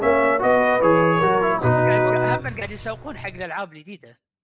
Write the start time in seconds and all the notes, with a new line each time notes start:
0.00 A#3 C#4 C#5 E5
0.39 B3 F#4 B4 D#5
0.81 E3 G#4 C#5
1.18 F#3 F#4 A#4
1.41 E4
1.60 B2 D#4 F#4 B4